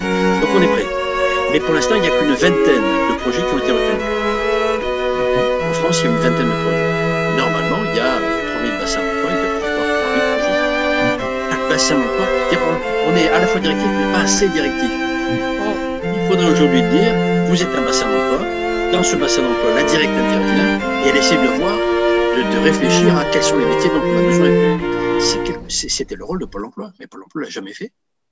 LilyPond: <<
  \new Staff \with { instrumentName = "violin" } { \time 4/4 \tempo 4 = 75 fis''4 cis''4 dis''4 cis''4 | dis''4 e''4 dis''4 e''4~ | e''1 | fis''4 g''4 e''2 |
f''4 g''2. | f''2 e''4 f''4 | d''4 dis''8 g''8 f''4 d''4 | dis''4 d''8 c''4. ais'4 | }
  \new Staff \with { instrumentName = "violin" } { \time 4/4 ais'8 b'8 cis''4 b'4 gis'8 ais'8 | b'1~ | b'2. e''4 | d''2 c''2~ |
c''4 b'4 c''2~ | c''1 | ais'2 c''4 ais'4~ | ais'8 a'16 ais'4.~ ais'16 a'8 f'4 | }
  \new Staff \with { instrumentName = "viola" } { \time 4/4 cis'4 fis'2 e'4 | fis'4 gis'4 fis'4 gis'4~ | gis'2. a'4~ | a'4 d'4 g'2 |
a'4 d'4 e'2 | a'2 g'4 f'4~ | f'4 dis'8 d'8 c'4 f'4 | dis'8 f'8 g'4 f'8. dis'16 d'4 | }
  \new Staff \with { instrumentName = "cello" } { \time 4/4 fis8 gis8 ais4 b4 cis'4 | b8 a8 gis8 a8 b4 e4~ | e2 e'8 d'8 cis'4 | d'8 c'8 b4 c'4 b4 |
a4 g4 c'2 | f2 c'4 a4 | ais8 a8 g4 a4 ais4 | g8 f8 dis4 f4 ais,4 | }
>>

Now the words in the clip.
Donc, on est prêt. Mais pour l'instant, il n'y a qu'une vingtaine de projets qui ont été retenus. En France, il y a une vingtaine de projets. Normalement, il y a 3000 bassins d'emploi, il devrait y avoir 3000 projets. Mm, mm. Chaque bassin d'emploi, on, on est à la fois directif, mais pas assez directif. Mm. Il faudrait aujourd'hui dire, vous êtes un bassin d'emploi, dans ce bassin d'emploi, la directe intervient et elle essaie de voir, de, réfléchir à quels sont les métiers dont on a besoin. C'était le rôle de Pôle emploi, mais Pôle emploi ne l'a jamais fait.